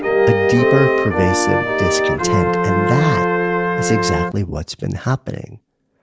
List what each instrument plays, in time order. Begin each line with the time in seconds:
0.00 tuba G3, trombone A#3, horn G4, trumpet D#5
0.56 tuba A3, trombone C4
1.10 tuba A#3, trombone D4, horn F4, trumpet D5
1.64 trombone D#4, horn G4
2.18 tuba F3, trombone F4, horn A4, trumpet C5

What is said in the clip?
a deeper, pervasive discontent. And that is exactly what's been happening.